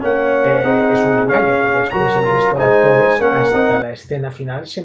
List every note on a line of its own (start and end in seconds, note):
0.00 0.63 A#3
0.00 0.64 C#4
0.00 0.63 C#5
0.00 1.28 F#5
0.63 1.27 C4
0.63 1.27 D#4
0.63 1.91 G#4
1.27 1.91 C#4
1.27 1.92 C#4
1.27 1.89 F5
1.89 2.57 F#3
1.89 2.23 F#4
1.89 2.56 A#4
1.89 2.53 A#5
2.24 2.55 F4
2.56 3.20 G#3
2.56 3.19 D#4
2.56 3.18 C5
2.56 3.21 G#5
3.18 3.52 A#3
3.18 3.51 C#4
3.18 3.82 A#4
3.18 3.82 F#5
3.53 3.82 C4
3.53 3.82 D#4